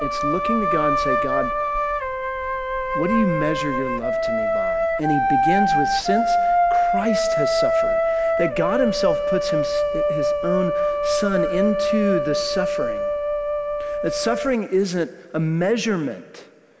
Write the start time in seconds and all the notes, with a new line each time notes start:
0.00 D5
2.00 C5
4.00 E5
5.01 G5
6.04 F5
7.01 E5
8.50 D5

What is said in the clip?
It's looking to God and say, God, what do you measure your love to me by? And he begins with, since Christ has suffered, that God himself puts him, his own son into the suffering. That suffering isn't a measurement